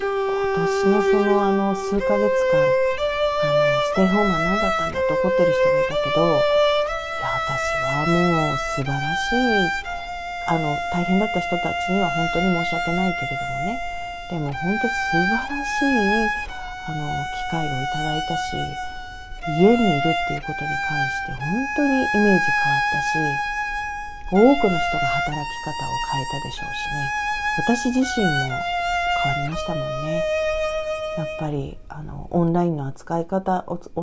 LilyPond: \new Staff \with { instrumentName = "violin" } { \time 4/4 \tempo 4 = 61 g'2 c''4 d''4 | e''4 c''4 d''4 e''4~ | e''4 g''4 f''2~ | f''2~ f''8. g''4 gis''16~ |
gis''8. fis''2. f''16~ | f''8. g''4 gis''2~ gis''16~ | gis''8. f''4 ais''4~ ais''16 gis''4~ | gis''8 fis''8 f''4 dis''2 | }